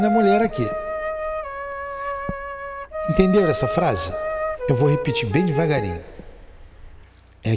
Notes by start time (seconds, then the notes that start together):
0.00 F5
0.49 D#5
1.42 C#5
2.90 D#5
3.85 C#5
4.09 D#5
4.58 B4
5.04 A#4
5.30 G#4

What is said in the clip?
da mulher aqui. Entenderam essa frase? Eu vou repetir bem devagarinho é